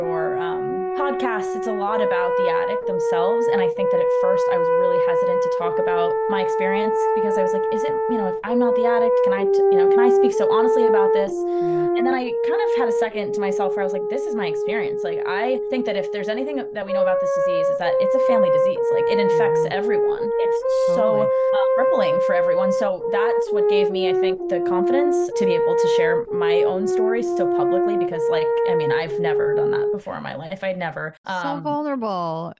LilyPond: \new Staff \with { instrumentName = "horn" } { \time 4/4 \tempo 4 = 64 fis'2 b'4 ais'4 | b'2 a'2~ | a'4 b'4 g'4 a'4 | f'4 ais'4 gis'2~ |
gis'2 cis''4 c''4 | ais'4 gis'8 ais'8 c''2~ | c''8 ais'8 gis'8 fis'8 f'4 ais'4 | gis'8 fis'8 f'4 ais'4 gis'4 | }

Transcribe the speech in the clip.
or um, podcasts, it's a lot about the addict themselves. And I think that at first I was really hesitant to talk about my experience because I was like, is it, you know, if I'm not the addict, can I, t- you know, can I speak so honestly about this? Yeah. And then I kind of had a second to myself where I was like, this is my experience. Like, I think that if there's anything that we know about this disease, is that it's a family disease. Like, it infects mm-hmm. everyone. It's totally. so uh, crippling for everyone. So that's what gave me, I think, the confidence to be able to share my own story so publicly because like I mean I've never done that before in my life. I'd never um, so vulnerable.